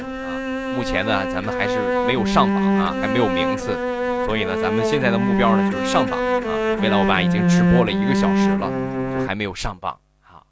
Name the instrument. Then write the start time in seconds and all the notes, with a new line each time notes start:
cello
0.00 C4
1.44 B3
2.15 G3
2.87 C4
3.58 B3
4.30 A3
5.01 G3
5.72 C4
6.07 B3
6.42 A3
6.78 G3
7.15 F3
7.88 G3
8.59 C3